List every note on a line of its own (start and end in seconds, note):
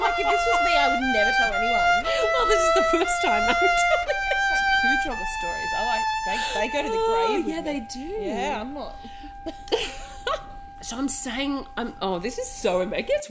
0.00 1.00 F5
1.00 1.51 G5
1.52 2.03 F5
2.04 3.03 E5
3.03 4.05 F5
4.07 5.08 G5
5.11 7.10 A5
7.10 13.20 G5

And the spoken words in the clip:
like, if this was me, I would never tell anyone. Well, this is the first time I'm telling it. It's like poo jogger stories. I like they they go to the Oh, grave. with yeah, me. they do. Yeah, I'm not. So I'm saying, I'm. Oh, this is so. It gets